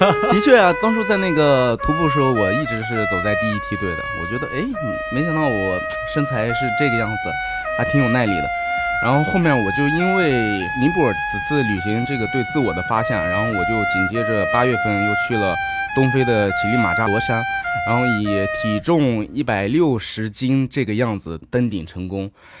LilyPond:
\new Staff \with { instrumentName = "trumpet" } { \time 4/4 \tempo 4 = 102 gis'4 b'2 cis''4 | dis''8 e''16 fis''16 e''8 dis''8 cis''2 | dis''2. f''4 | fis''4 dis''4 f''4. fis''8 |
gis''4 f''8 fis''8 gis''2 | fis''2 dis''4 f''4 | dis''4 f''4 g''4 gis''8 g''8 | f''4 g''4 f''4 dis''4 | }